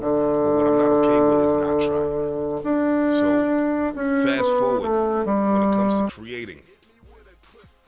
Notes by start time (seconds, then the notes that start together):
0.00 D3
2.63 D4
3.95 C#4
4.36 B3
4.82 A3
5.25 G3